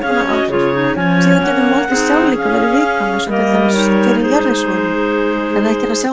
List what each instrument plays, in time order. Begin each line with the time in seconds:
0.00 cello C#4, clarinet G#4 C#5 F5
0.26 clarinet F#4 D#5
0.48 cello C#3, clarinet F4 G#4 C#5
0.73 clarinet D#4
0.94 cello F3, clarinet C#4 C#5 G#5
1.41 cello A#3, clarinet F#5
1.88 cello C4, clarinet D#4 G#4
2.33 cello C#4, clarinet C#4 F5
3.26 cello G3, clarinet A#3 A#4 D#5
3.72 clarinet D#4 C#5
4.20 cello G#3, clarinet G#4 C5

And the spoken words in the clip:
konar áhrif. Síðan getur moldin sjálf líka verið viðkvæm eins og til dæmis fyrir jarðvegsrófi. Ef ekki er að sjá